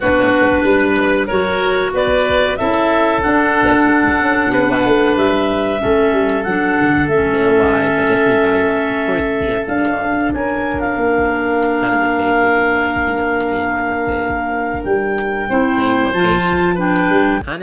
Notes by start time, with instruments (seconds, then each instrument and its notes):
0.00 tuba B3, clarinet D4 B4, oboe F#4
0.63 tuba G3, oboe B4
1.26 tuba F#3, clarinet F#4 C#5, oboe A#4
1.93 tuba B3, oboe B4, clarinet D5
2.56 tuba C#4, clarinet E4 E5, oboe A4
3.22 clarinet D4 F#5, tuba D4
4.21 tuba C#4
4.52 tuba B3, oboe B4
4.85 tuba A3
5.16 tuba G3, clarinet E5
5.78 tuba A3, clarinet C#4, oboe A4
6.12 tuba G3
6.43 tuba F#3, clarinet D4 F#5
6.80 tuba D3
7.07 tuba A3, clarinet C#4 E5
9.66 tuba D4, clarinet D4 F5
10.33 tuba C#4, oboe A#4, clarinet G#5
10.79 clarinet F5
10.95 tuba A#3
14.83 tuba G3, clarinet G5
15.49 tuba C4, clarinet E4, oboe C5
16.12 tuba F3, clarinet F4 A5
16.75 clarinet D4 G5, oboe B4
17.09 tuba G3